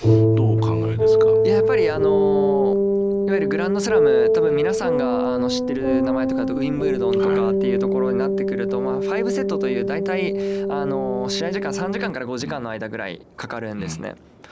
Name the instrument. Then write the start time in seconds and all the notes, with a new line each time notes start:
tuba
0.03 A2
0.97 A3
1.95 G3
3.87 A3
4.81 B3
5.81 C4
6.79 G3